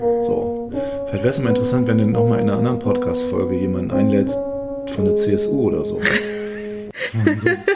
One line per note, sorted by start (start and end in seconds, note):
0.00 0.71 A#3
0.73 1.43 C#4
1.44 2.13 B3
2.13 2.83 A#3
2.83 3.89 B3
3.90 4.26 C4
4.26 4.96 C#4
4.96 6.90 G#3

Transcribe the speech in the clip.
So. Vielleicht wäre es mal interessant, wenn du nochmal in einer anderen Podcast-Folge jemanden einlädst von der CSU oder so. von, so